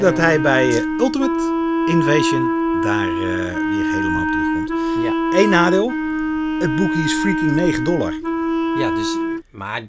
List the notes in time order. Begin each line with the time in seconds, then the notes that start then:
0.00 D#4
1.18 E4
3.50 D#4
4.67 E4
5.85 D#4
8.21 E4